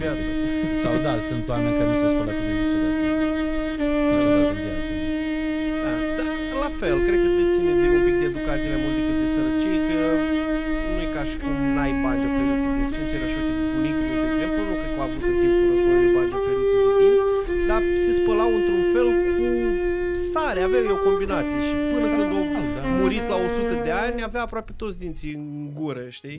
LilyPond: \new Staff \with { instrumentName = "viola" } { \time 4/4 \tempo 4 = 79 dis'2 d'4 dis'4~ | dis'4 d'4 dis'2~ | dis'4 f'2 dis'4~ | dis'2. cis'4~ |
cis'4 dis'2. | f'4. g'4. f'4~ | f'2. fis'8 g'8 | d'2 c'8 ais4. | }